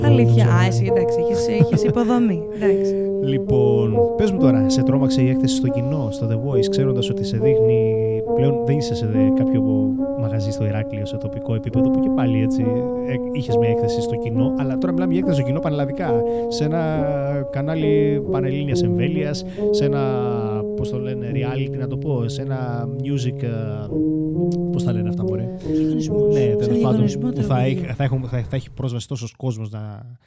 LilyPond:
\new Staff \with { instrumentName = "tuba" } { \time 4/4 \tempo 4 = 69 ais,4 ais4 gis4 g4 | gis8 ais8 c'4. cis'4 g8~ | g8 a4 ais4 c'4 cis'8~ | cis'4. c'4 b4 ais8~ |
ais8 c'4 cis'4 ais4 cis'8~ | cis'8 gis8 fis8 f8 fis8 gis4.~ | gis8 cis2. dis8 | f4 fis8 dis8 gis4 cis4 | }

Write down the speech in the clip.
το Αλήθεια. ξέρω, Α, ναι. εσύ εντάξει, έχεις, έχεις υποδομή. εντάξει. Λοιπόν, πες μου τώρα, σε τρόμαξε η έκθεση στο κοινό, στο The Voice, ξέροντας ότι σε δείχνει. Πλέον δεν είσαι σε κάποιο μαγαζί στο Ηράκλειο, σε τοπικό επίπεδο, που και πάλι έτσι είχες μια έκθεση στο κοινό. Αλλά τώρα μιλάμε για έκθεση στο κοινό πανελλαδικά. Σε ένα κανάλι πανελλήνιας εμβέλειας, σε ένα. Πώς το λένε, reality να το πω, σε ένα music. Πώς τα λένε αυτά, μωρέ; Διαγωνισμός. Ναι, Σαν τέλος πάντων. διαγωνισμό Που θα τραγουδιού. έχει, θα, έχουν- θα, θα έχει πρόσβαση τόσο κόσμος να,